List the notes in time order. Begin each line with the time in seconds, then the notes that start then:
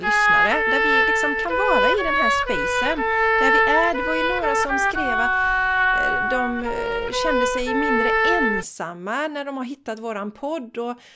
0.02 G#4
0.49 A4
1.49 B4
1.97 C#5
2.45 B4
2.97 A4
3.93 B4
4.42 A4
4.68 G4
4.94 F#4
6.63 A#4
7.11 B4
7.65 A4